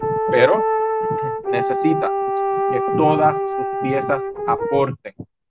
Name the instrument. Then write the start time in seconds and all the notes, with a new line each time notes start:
horn
0.00 A4
1.44 G4
4.35 G#4
4.58 A#4